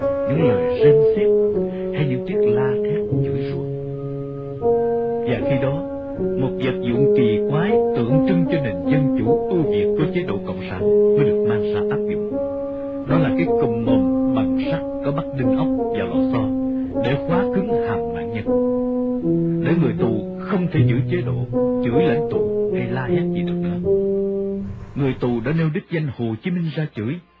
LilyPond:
\new Staff \with { instrumentName = "tuba" } { \time 4/4 \tempo 4 = 78 cis'8 b8 a8 gis8 fis4 gis4 | cis2 ais4 cis'4 | fis4 gis4 ais8 c'8 cis'8 c'8 | ais8 gis8 fis4 gis2 |
cis'4 c'8 ais8 c'4 cis'4 | c'8 ais8 c'4 cis'8 b8 ais4 | b4 e4 fis4 b,4 | b8 ais8 gis8 fis8 f4 g4 | }